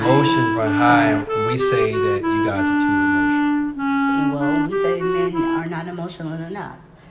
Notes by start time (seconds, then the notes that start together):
0.00 E4
0.61 D4
1.26 A4
1.57 G4
1.89 F#4
2.19 E4
2.53 D4
3.74 C#4
4.36 D4
4.68 G4
4.97 F#4
5.30 E4